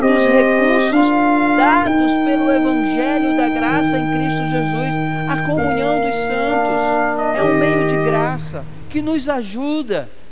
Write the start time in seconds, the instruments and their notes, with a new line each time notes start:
0.00 tuba C4, trombone G4, horn C5, trumpet D#5
0.90 tuba D4, trombone F4, horn A#4, trumpet F5
1.85 tuba D#4, trombone D#4, trumpet G5
3.68 tuba D#3
5.56 tuba A#3, trumpet F5
6.46 trombone D4
7.17 trumpet D#5
7.37 tuba D#3, trombone G4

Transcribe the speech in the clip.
dos recursos dados pelo Evangelho da graça em Cristo Jesus, a comunhão dos santos. É um meio de graça que nos ajuda